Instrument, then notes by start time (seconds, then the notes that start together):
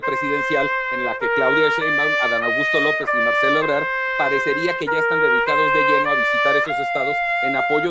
trumpet
0.02 C5
1.20 A#4
1.80 D5
2.41 D#5
3.06 D5
3.62 C5
4.87 A#4
5.46 C5
6.04 D5
6.67 F5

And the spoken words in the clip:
presidencial en la que Claudia Sheinbaum, Adán Augusto López y Marcelo Ebrard parecería que ya están dedicados de lleno a visitar esos estados en apoyo